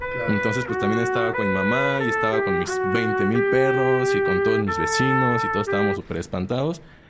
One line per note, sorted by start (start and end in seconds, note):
0.00 0.67 B4
0.68 1.33 F#4
1.33 1.99 B4
1.99 2.32 A4
2.32 2.65 G4
2.68 3.33 F#4
3.33 4.66 G4
4.67 5.67 A4
5.67 6.00 G4